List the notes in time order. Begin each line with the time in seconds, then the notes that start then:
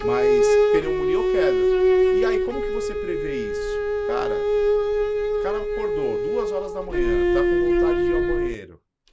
0.00 G#4
0.83 F#4
2.50 G#4
6.91 F4